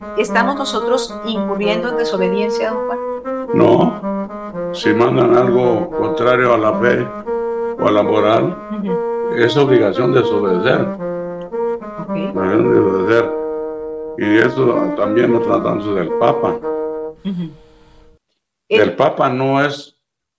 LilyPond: \new Staff \with { instrumentName = "bassoon" } { \time 4/4 \tempo 4 = 112 gis8 g8 gis8 ais8 gis8 g8 f8 dis8 | ais4 b4 c'8 ais8 gis8 g8 | gis8 f8 ais8 gis8 g8 f8 dis4 | gis8 g8 gis8 ais4 c'8 ais8 gis8~ |
gis8 ais4 dis'8 d'8 c'8 ais8 a8 | g8 f4 ais8 gis8 g8 dis8 ais8~ | ais8 dis2 dis'4 d'8 | c'8 ais8 gis4 ais4 dis4 | }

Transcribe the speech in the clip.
¿Estamos nosotros incurriendo en desobediencia, don Juan? No. Si mandan algo contrario a la fe o a la moral, es obligación de desobedecer. Ok. desobedecer. Y eso también lo tratamos del Papa. El Papa no es,